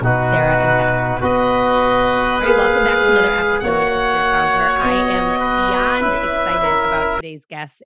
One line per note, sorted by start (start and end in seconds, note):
0.00 1.20 B2
0.00 1.20 D#4
0.00 1.20 F#4
0.00 1.23 B4
1.20 2.42 B3
1.20 2.40 F#4
1.20 3.60 B4
1.20 2.43 D#5
2.42 3.00 A#3
2.42 3.64 G#4
2.42 3.59 F5
3.00 3.60 G#3
3.59 4.82 A#3
3.59 6.00 F#4
3.59 5.39 C#5
3.59 4.79 F#5
4.80 6.01 B3
4.80 6.00 D#5
5.39 6.59 B4
6.00 7.21 C#4
6.00 7.20 E4
6.00 7.21 E5
6.62 7.21 A#4